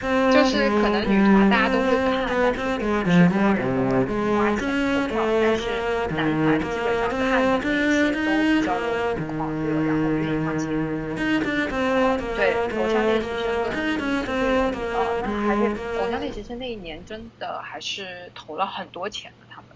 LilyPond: \new Staff \with { instrumentName = "cello" } { \time 4/4 \tempo 4 = 118 c'4 gis4 g4 c'4~ | c'8 b8 c'8 gis8 f8 g8 c4 | gis4 cis'4 a4 ais4 | dis4 ais4 c'4 d'4 |
dis'4 ais4 dis2~ | dis2 dis'8 d'8 c'4 | ais4 a4 ais4 dis'8 cis'8 | c'4 ais4 gis4 ais4 | }